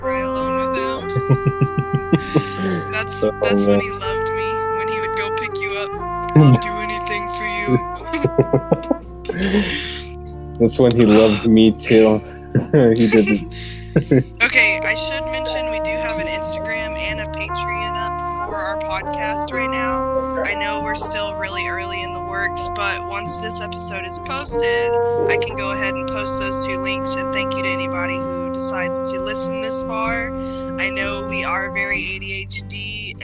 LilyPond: \new Staff \with { instrumentName = "trombone" } { \time 4/4 \tempo 4 = 60 c'4 g'2. | a'4. g'8 f'2 | e'4 f'2.~ | f'2~ f'8 dis'4.~ |
dis'4. f'4 dis'8 d'8 c'8~ | c'8 d'8 dis'8 f'2~ f'8~ | f'8 ais4 c'2~ c'8~ | c'1 | }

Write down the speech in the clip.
ride alone with him. That's Oh, that's man. when he loved me. When he would go pick you up. I'll do anything for you. That's when he loved me too. he didn't. Okay, I should mention we do have an Instagram and a Patreon up for our podcast right now. I know we're still really early in the works, but once this episode is posted, I can go ahead and post those two links. And thank you to anybody who decides to listen this far. I know we are very ADHD